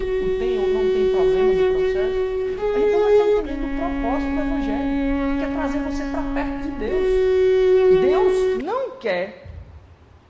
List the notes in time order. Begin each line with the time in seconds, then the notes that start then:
0.00 F#4
2.57 G#4
3.45 C#4
6.87 F#4